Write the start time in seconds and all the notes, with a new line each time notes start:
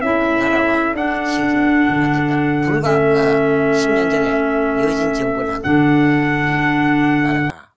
0.00 C#4 E4 A4 E5
0.94 D4 F#5
1.88 D3
2.82 A3 C#4 E5
5.63 D3 D4 F#5